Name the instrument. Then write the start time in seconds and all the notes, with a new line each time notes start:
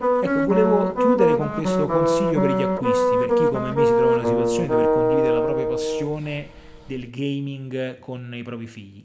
bassoon
0.00 B3
0.24 C#4
0.48 F#3
0.94 B3
1.17 A#3
1.38 G#3
1.63 F#3
1.87 E3
2.34 F#3
2.81 B3
3.28 A#3
3.53 G#3
3.74 A#3
4.20 A#2
4.67 D#3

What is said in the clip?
ecco volevo chiudere con questo consiglio per gli acquisti per chi come me si trova in una situazione di dover condividere la propria passione del gaming con i propri figli.